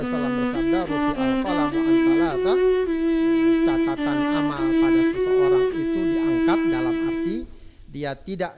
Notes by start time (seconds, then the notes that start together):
0.00 B3
0.55 E4
0.88 D4
1.15 C4
1.46 D4
1.72 E4
2.30 F#4
2.86 E4
3.97 D4
4.57 E4
5.14 F#4
5.71 E4